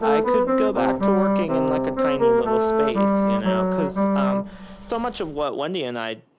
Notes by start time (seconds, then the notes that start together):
0.00 A3
0.23 B3
0.45 C4
0.74 C3
0.99 G3
1.46 C3
1.95 C4
2.18 A#3
2.44 A3
2.93 G3
3.43 F#3
3.95 G3